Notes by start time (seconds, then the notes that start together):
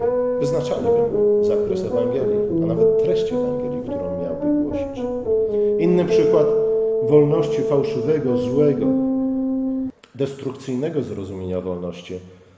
0.00 B3
0.83 A#3
1.12 G#3
1.67 F#3
1.90 B3
2.19 G#3
2.49 E3
2.75 A3
3.30 B3
3.87 C#4
4.39 D4
4.70 C#4
4.97 B3
5.24 A3
5.47 G#3
6.07 A3
8.26 B3
8.81 C4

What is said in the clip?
wyznaczaliby mu zakres Ewangelii, a nawet treść Ewangelii, którą miałby głosić. Inny przykład wolności fałszywego, złego, destrukcyjnego zrozumienia wolności